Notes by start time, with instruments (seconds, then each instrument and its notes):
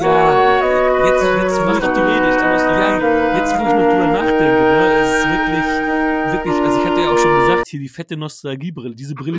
0.00 bassoon A#3, clarinet F#4, oboe C#5, flute F#5
0.60 bassoon B3, flute D#5
0.92 oboe B4
1.20 bassoon F#3, flute C#5
1.51 oboe A#4
1.65 clarinet E4
1.79 bassoon B2, clarinet D#4, oboe F#4, flute B4
2.39 bassoon B3, flute D#5
2.98 bassoon A#3, oboe B4, flute F5
3.31 bassoon G#3
3.58 bassoon A#3, clarinet D4, oboe A#4
4.17 bassoon D#3, clarinet D#4, flute G5
5.86 bassoon D#4
6.43 bassoon D4, clarinet F4, flute A#5
7.05 bassoon A#3, oboe D5